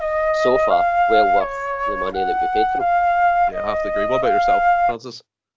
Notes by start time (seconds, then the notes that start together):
0.00 D#5
0.70 F5
1.40 C#5
2.12 F#5
2.79 F5
3.52 D#5
4.22 F5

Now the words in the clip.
so far, well worth the money that we paid for him. Yeah, I have to agree. What about yourself, Francis?